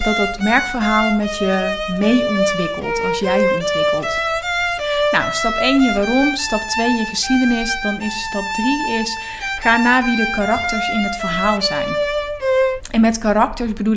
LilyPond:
\new Staff \with { instrumentName = "violin" } { \time 4/4 \tempo 4 = 150 f''4 fis''4 f''4 dis''4~ | dis''4 d''2 ais'4 | c''4 d''4 e''4 f''4 | d''4 e''4. f''8 g''4 |
a''2 g''2 | a''2.~ a''8 g''8 | a''4 g''4 f''2 | e''4 d''2 c''4 | }